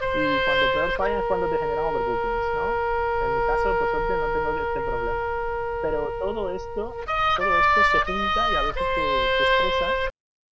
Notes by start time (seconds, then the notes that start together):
0.00 C5
0.99 A#4
7.06 D#5
7.39 D5
8.05 D#5
8.75 C5